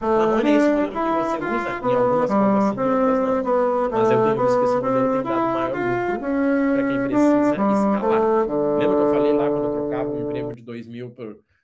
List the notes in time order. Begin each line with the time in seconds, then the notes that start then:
0.01 A3
0.42 D4
0.93 E4
1.40 F4
1.81 B3
2.28 G3
2.76 C4
3.44 B3
3.91 A3
4.36 B3
4.81 C4
5.24 E4
5.73 F4
6.20 C#4
7.10 D4
7.56 G3
8.00 A3
8.46 D3